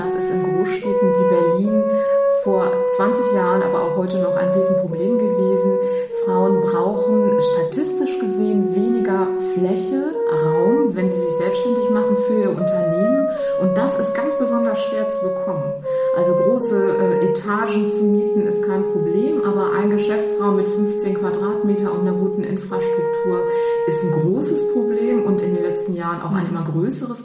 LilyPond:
\new Staff \with { instrumentName = "horn" } { \time 4/4 \tempo 4 = 74 fis'4 b'4 cis''4 b'4~ | b'4 cis''4 b'4. ais'8~ | ais'8 b'4 fis'2~ fis'8~ | fis'8 ais'4 b'2 dis''8~ |
dis''8 cis''2. c''8~ | c''8 ais'4 gis'2~ gis'8~ | gis'1 | ais'2 gis'2 | }